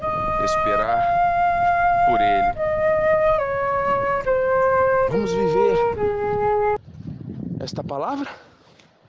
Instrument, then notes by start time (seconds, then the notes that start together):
flute
0.00 D#5
0.85 F5
2.55 D#5
3.38 C#5
4.25 C5
5.10 A#4
5.95 G#4